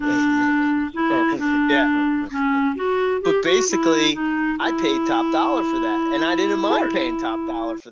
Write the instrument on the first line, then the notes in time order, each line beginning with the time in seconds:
clarinet
0.00 D4
0.93 E4
1.37 D4
2.29 C#4
2.75 F#4
3.21 G4
3.44 F#4
3.68 E4
4.12 D#4
4.59 E4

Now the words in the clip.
safe. Yeah. but basically i paid top dollar for that and i didn't Of mind course. paying top dollar for